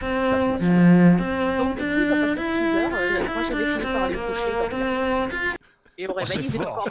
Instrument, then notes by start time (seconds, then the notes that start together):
cello
0.01 C4
0.60 F3
1.18 C4
1.78 D4
2.36 E4
2.91 F4
3.27 E4
3.52 D4
3.82 C4
4.13 A#3
4.71 C4
5.30 F4